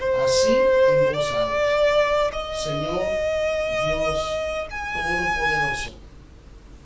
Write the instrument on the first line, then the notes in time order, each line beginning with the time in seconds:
violin
0.00 C5
1.13 D5
2.32 D#5
4.70 G#5